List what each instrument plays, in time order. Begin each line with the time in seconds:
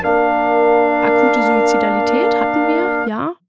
0.00 tuba A#3, trombone D4, horn A#4, trumpet F5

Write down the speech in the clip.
akute Suizidalität hatten wir, ja.